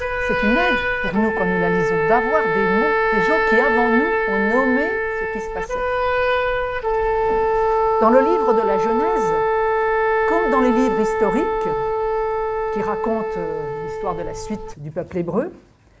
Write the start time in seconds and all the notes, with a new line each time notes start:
0.00 B4
1.14 A4
5.69 B4
6.83 A4